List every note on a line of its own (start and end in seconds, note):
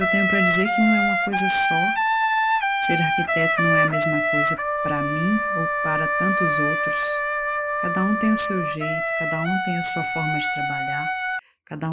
0.00 0.64 E5
0.64 1.30 F5
1.32 1.96 G5
1.96 2.61 A5
2.61 3.26 G5
3.27 3.56 E5
3.56 3.89 D5
3.91 4.57 E5
4.57 8.80 D5
8.80 9.45 E5
9.45 11.39 F#5